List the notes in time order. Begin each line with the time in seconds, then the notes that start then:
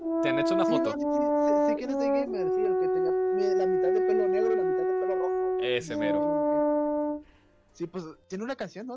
0.00 E4
0.91 D4
1.82 C#4
2.26 F#4
5.87 D4